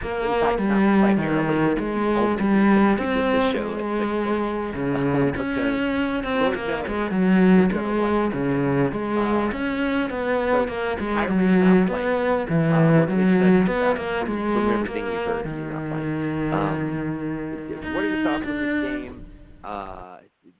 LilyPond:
\new Staff \with { instrumentName = "cello" } { \time 4/4 \tempo 4 = 101 ais4 g4 dis4 gis4 | g4 c'4 gis2 | cis4 cis'4. c'8 ais8 gis8 | fis4 gis4 cis4 gis4 |
cis'4 b4 ais8 gis8 fis4 | b4 e4 fis4 b8 ais8 | gis4 ais4 dis2~ | dis2 dis'4 d'4 | }